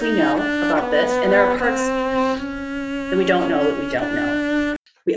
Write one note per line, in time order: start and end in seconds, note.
0.00 0.37 D#4
0.37 0.77 D4
0.79 1.59 B3
1.59 2.38 C4
2.38 3.98 C#4
3.99 4.76 D4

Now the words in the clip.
we know about this, and there are parts that we don't know that we don't know. We